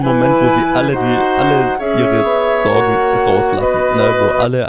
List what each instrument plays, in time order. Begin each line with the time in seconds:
0.00 bassoon E3, clarinet E4, oboe B4, flute G#5
0.91 bassoon D#4, clarinet F#4, oboe C5, flute F#5
1.77 bassoon C#4, clarinet G#4, oboe C#5, flute E5
2.23 bassoon B3
2.67 bassoon A#3, clarinet F#4, flute F#5
3.58 bassoon B3, oboe B4, flute D#5